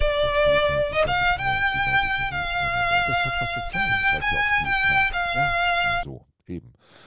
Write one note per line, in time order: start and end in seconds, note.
0.00 0.92 D5
0.92 1.04 D#5
1.07 1.38 F5
1.38 2.31 G5
2.31 3.70 F5
3.73 4.19 G5
4.21 4.64 G#5
4.64 5.11 G5
5.13 6.03 F5